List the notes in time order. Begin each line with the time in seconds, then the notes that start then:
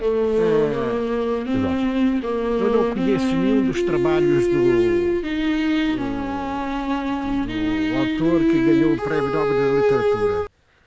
0.00 A3
0.72 A#3
1.46 C4
2.23 A#3
2.96 C4
3.74 F4
5.23 D#4
5.97 C#4
7.48 D#4
8.24 E4
8.98 G#4